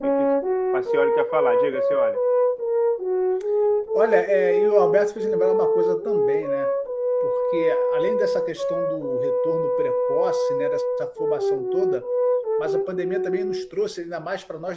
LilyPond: \new Staff \with { instrumentName = "horn" } { \time 4/4 \tempo 4 = 140 cis'4 fis'4 ais'4 b'4 | cis''4 b'4 ais'4 fis'4 | gis'4 a'4 gis'2 | a'2 gis'4 cis''4 |
b'1 | cis''4 b'2.~ | b'2 a'8 g'8 fis'4 | b'4 a'8 g'8 fis'2 | }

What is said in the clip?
que a senhora quer falar. Diga, senhora. Olha, é, e o Alberto fez lembrar uma coisa também, né? Porque além dessa questão do retorno precoce, né, dessa afobação toda, mas a pandemia também nos trouxe, ainda mais para nós